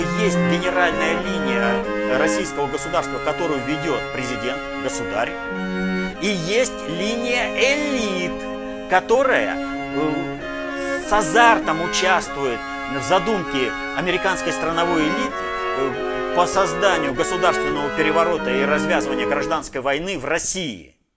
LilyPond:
<<
  \new Staff \with { instrumentName = "violin" } { \time 4/4 \tempo 4 = 98 c''4 cis''4 dis''4 c''4 | f''1~ | f''4 fis''4 dis''2~ | dis''2. f''4~ |
f''4 dis''8 cis''8 dis''4 fis''4 | f''2 fis''4 gis''4 | fis''4 e''4 dis''4 cis''4 | fis''4 e''4 dis''4 b'4 | }
  \new Staff \with { instrumentName = "trumpet" } { \time 4/4 gis'8 g'8 f'4 ais'4 gis'4~ | gis'1 | ais'2 gis'2~ | gis'1~ |
gis'2. c''4 | cis''2. dis''4 | cis''8 c''8 cis''4 gis'2 | cis''4 b'4 ais'4 gis'4 | }
  \new Staff \with { instrumentName = "cello" } { \time 4/4 f'8 dis'8 cis'8 c'8 ais4 dis'4 | cis'1~ | cis'2 c'2~ | c'2. cis'4~ |
cis'4 f'4 dis'4 gis'4~ | gis'1 | cis'4 fis'2 f'4 | fis'4 gis'4 dis'2 | }
  \new Staff \with { instrumentName = "cello" } { \time 4/4 f4 ais8 gis8 g4 gis4 | cis2. cis'4 | ais4 fis4 gis2~ | gis2. cis'4 |
cis4 cis'4 c'4 gis4 | cis'2. c'4 | ais8 gis8 ais4 c'4 b4 | a4 gis4 g4 gis4 | }
>>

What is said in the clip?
есть генеральная линия российского государства, которую ведет президент, государь, и есть линия элит, которая э, с азартом участвует в задумке американской страновой элиты э, по созданию государственного переворота и развязывания гражданской войны в России.